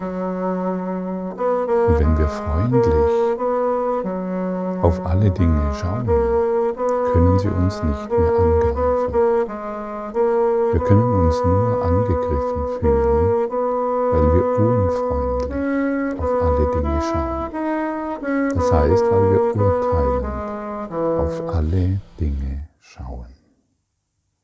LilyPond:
\new Staff \with { instrumentName = "bassoon" } { \time 4/4 \tempo 4 = 89 fis2 b8 ais8 gis4 | ais4 b4 fis2 | gis4 ais4 b4 gis4 | ais4 b8 ais8 gis4 ais4 |
b2. ais4 | b2. cis'4 | b4 e'4 dis'4 cis'8 b8 | ais4 b4 gis4 e4 | }